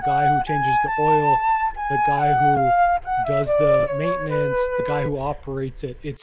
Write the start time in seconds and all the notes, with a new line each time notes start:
0.00 F#5
0.47 G#5
0.86 A5
1.76 G#5
2.18 F#5
2.56 F5
3.04 F#5
3.24 E5
3.46 D5
3.86 C#5
4.29 B4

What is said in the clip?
guy who changes the oil the guy who does the maintenance the guy who operates it it's